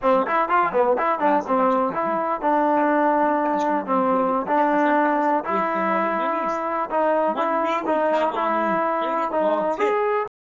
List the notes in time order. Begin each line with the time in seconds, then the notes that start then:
0.02 C4
0.26 E4
0.48 F4
0.72 B3
0.98 E4
1.19 D4
1.47 C4
1.93 E4
2.41 D4
3.86 C4
4.47 D4
5.44 E4
6.90 D#4
7.36 E4
7.86 D#4
8.35 E4
9.31 D#4
9.77 G#4